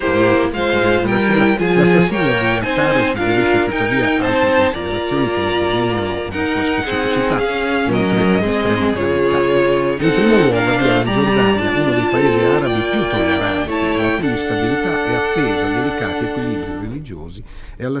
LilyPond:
<<
  \new Staff \with { instrumentName = "violin" } { \time 4/4 \tempo 4 = 114 c''4 f''4 g''4 gis''4 | g''4 gis''4 f''4 g''4 | a''4 ais''2. | fis''2 f''4 dis''4~ |
dis''4 cis''2 fis''4 | f''4 ais''4 a''2 | g''2 a''8 g''8 fis''4~ | fis''1 | }
  \new Staff \with { instrumentName = "violin" } { \time 4/4 g'4 c''4 ais'4 gis'4 | cis''4 c''4 ais'2 | c''4 d''2. | ais'4 gis'2 ais'4 |
gis'2. a'4 | ais'8 c''8 d''2 a'4 | d''2 cis''4 a'4~ | a'1 | }
  \new Staff \with { instrumentName = "viola" } { \time 4/4 e'4 f'4. e'8 f'4 | ais'4 dis'4 f'4 dis'4~ | dis'4 f'2. | dis'2 cis'2 |
c'4 f'2 dis'4 | d'4 g'4 f'2~ | f'4 e'8 d'8 e'4 d'4~ | d'1 | }
  \new Staff \with { instrumentName = "cello" } { \time 4/4 ais4 gis4 g4 f4 | ais4 c'4 d'4 dis'4 | c'4 ais2. | dis'4 c'4 cis'4 fis4 |
gis4 cis2 c'4 | ais8 a8 g4 d'4 c'4 | ais2 a4 d'4~ | d'1 | }
>>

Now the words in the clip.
commento sul Corriere della Sera, l'assassinio di Attar suggerisce tuttavia altre considerazioni che ne delineano una sua specificità, oltre all'estrema gravità. In primo luogo avviene in Giordania, uno dei paesi arabi più tolleranti, la cui stabilità è appesa a delicati equilibri religiosi e alla